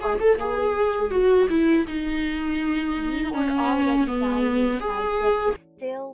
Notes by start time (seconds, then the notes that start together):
0.00 G#4
0.20 A4
0.39 G#4
1.10 F#4
1.49 E4
1.87 D#4
3.33 C#4
4.07 B3
4.80 G#4